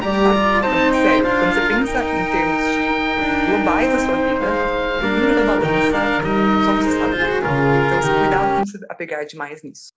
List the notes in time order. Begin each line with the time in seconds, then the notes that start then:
0.00 G3 G4 D5 A#5
0.33 F4
0.61 C4 D#4 C5 A5
0.92 G5
1.22 D4 F4 F5
1.54 A#4
1.81 D#4 G5
3.19 D4
3.81 C4 C5
4.40 G#3 F5
5.00 A#3 D4 A#4
5.61 D#3 D#4 G5
5.91 D4 F5
6.23 G3 D#4 D#5
6.82 G#3 C5
7.12 F4 G#4
7.28 F#4
7.42 C#3 F4 A#4
8.02 D#3 D#4 G4
8.34 C#4